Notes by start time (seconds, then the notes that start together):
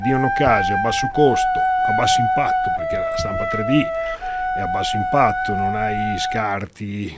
0.00 G5
1.12 F#5
2.77 E5
4.19 F#5